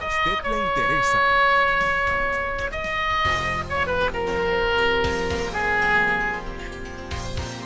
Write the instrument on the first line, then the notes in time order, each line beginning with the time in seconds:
oboe
0.00 D#5
0.43 C#5
2.71 D#5
3.69 C#5
3.86 B4
4.13 A#4
5.52 G#4